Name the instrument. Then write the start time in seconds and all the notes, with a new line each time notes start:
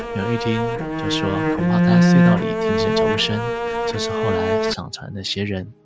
cello
0.00 A#3
0.79 D#3
1.58 F3
2.39 A3
3.18 A#3
3.94 A3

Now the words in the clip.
朋友一听就说：“恐怕他在隧道里听见了脚步声，就是后来上船的那些人。”